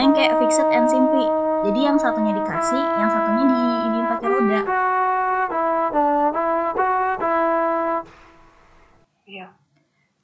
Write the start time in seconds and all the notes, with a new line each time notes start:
0.00 D#4
2.53 E4
4.23 G4
4.66 F#4
5.50 E4
5.92 D4
6.33 E4
6.77 F#4
7.20 E4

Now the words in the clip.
yang kayak fixed and simply. Jadi yang satunya dikasih yang satunya di ini pakai roda. Iya.